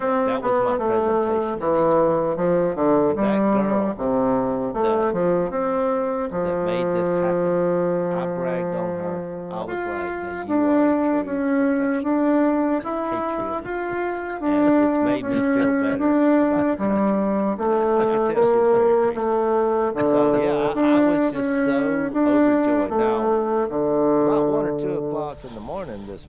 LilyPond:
\new Staff \with { instrumentName = "bassoon" } { \time 4/4 \tempo 4 = 76 c'8 b8 a4 e4 f8 d8 | g4 c4 a8 f8 c'4 | f1~ | f16 f'4 d'4 cis'4 d'8.~ |
d'16 e'4 f'4 d'4 cis'8.~ | cis'16 d'4 g4 a4 ais8.~ | ais16 a4 d4 d'8. cis'4 | d'4 a4 d2 | }